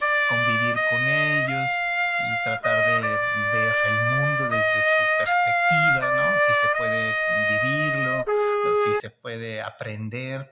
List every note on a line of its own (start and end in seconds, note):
0.00 0.75 D5
0.75 1.47 D#5
1.47 2.60 F5
2.63 3.00 D#5
3.02 4.50 D5
4.50 5.25 D#5
5.25 6.00 F5
6.01 6.73 D5
6.73 8.23 D#5
8.27 9.00 G#4